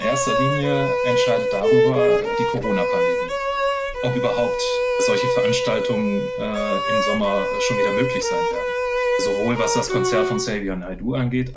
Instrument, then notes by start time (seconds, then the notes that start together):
violin
0.00 C#5
0.62 B4
1.61 A4
1.94 G#4
2.24 A#4
2.62 B4
3.28 C#5
3.94 B4
6.54 C#5
7.23 B4
8.21 A#4
8.54 B4
9.53 A#4
9.88 F#4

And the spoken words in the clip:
erster Linie entscheidet darüber die Corona-Pandemie. Ob überhaupt solche Veranstaltungen äh, im Sommer schon wieder möglich sein werden. Sowohl was das Konzert von Xavier Naidu angeht,